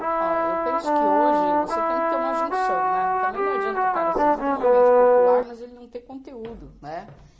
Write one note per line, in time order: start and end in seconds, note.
0.00 0.83 E4
0.83 1.67 D4
1.69 2.50 E4
2.50 3.34 F#4
3.34 3.75 G4
3.75 3.95 F#4
3.95 4.16 E4
4.17 4.38 D4
4.39 4.59 C#4
4.61 5.43 B3